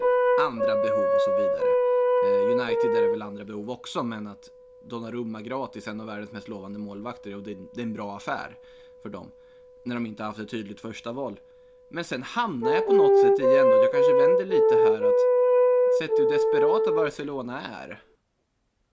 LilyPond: \new Staff \with { instrumentName = "horn" } { \time 4/4 \tempo 4 = 112 b'4 cis''2 b'4~ | b'4 ais'4 b'2~ | b'1~ | b'1~ |
b'1~ | b'2.~ b'8 a'8 | g'4 c''4 b'4 a'4 | b'2 a'2 | }